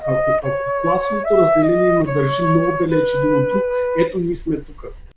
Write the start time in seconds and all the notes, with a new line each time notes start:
0.00 D#5
0.43 C#5
1.24 E5
1.63 D#5
2.06 C#5
2.89 B4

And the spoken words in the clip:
Ако, ако класовото разделение надържи много далеч един от друг, ето ние сме тук.